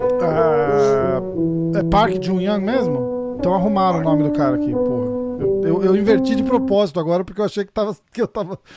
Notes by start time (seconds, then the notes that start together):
0.00 B3
0.35 A#3
0.66 G#3
1.01 F#3
1.35 E3
2.03 F#3
2.70 B3
3.38 C#4
4.04 D4
4.72 B3
5.40 G3
6.06 C4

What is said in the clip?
Ah, é Park Jun Young mesmo? Então arrumaram Park. o nome do cara aqui, porra. Eu, eu, eu inverti de propósito agora porque eu achei que, tava, que eu tava.